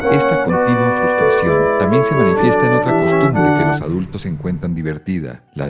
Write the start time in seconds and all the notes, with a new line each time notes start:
0.00 A#3 C#4 C#5 F#5
0.46 B3 F#4 B4 D5
1.18 A3
1.44 G#3 E4
1.90 A3 A4 C#5
2.14 G3
2.34 F#3 D4 D5
2.85 E3 G4 E5
3.09 C#4
3.32 D3 D4 F#4 F#5
3.56 E4